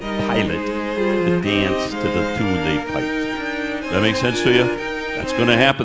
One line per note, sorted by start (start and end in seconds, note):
0.00 0.48 G3
0.00 0.97 D#4
0.00 0.48 A#4
0.00 0.46 D#5
0.46 0.96 G#3
0.46 1.43 G#4
0.46 1.42 C5
0.96 1.19 G3
0.96 1.42 F4
1.19 1.43 F3
1.42 1.90 C4
1.42 2.38 D#4
1.42 1.90 G4
1.42 1.90 D#5
1.90 2.38 G#3
1.90 2.38 C5
1.90 2.86 F5
2.38 2.86 A#3
2.38 2.86 D4
2.38 3.80 A#4
2.86 3.34 D#4
2.86 4.29 D#4
2.86 3.81 G5
3.37 3.84 D4
3.80 4.30 C4
3.80 4.28 C5
3.80 4.76 G#5
4.30 4.78 D4
4.30 4.77 F4
4.30 5.23 A#4
4.77 5.21 D#4
4.77 5.71 D#4
4.77 5.25 G5
5.21 5.69 C4
5.21 5.70 C5
5.27 5.71 G#5